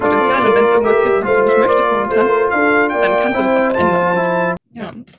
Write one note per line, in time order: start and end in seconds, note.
0.00 0.19 D4
0.00 0.82 F4
0.00 0.39 A4
0.00 0.83 D5
0.19 0.40 C4
0.42 0.83 A#3
0.42 1.24 A#4
0.83 1.03 A3
0.83 1.22 G4
0.83 1.25 E5
1.03 1.24 G3
1.22 1.66 A3
1.22 3.30 F4
1.22 1.87 C5
1.22 1.46 F5
1.47 1.67 E5
1.66 2.08 A#3
1.66 2.09 D5
1.88 2.07 A#4
2.07 2.51 A3
2.07 2.27 C5
2.07 2.50 C5
2.27 2.48 A#4
2.50 2.93 D4
2.50 2.91 A4
2.50 2.89 F5
2.89 3.34 A#3
2.89 3.33 D5
2.89 3.72 G5
3.33 3.76 C4
3.33 3.75 E4
3.33 4.57 C5
3.73 4.57 F3
3.73 4.16 F4
3.73 4.57 A5
4.16 4.57 E4